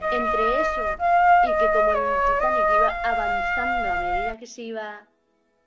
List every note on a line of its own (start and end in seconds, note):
0.00 0.97 D#5
0.98 1.46 F5
1.46 1.94 D#5
1.94 2.40 C#5
2.40 2.88 D#5
2.88 4.33 F5